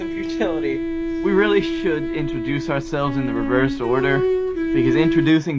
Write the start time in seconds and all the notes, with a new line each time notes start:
0.00 E4
3.04 C#4
3.82 F#4
4.55 E4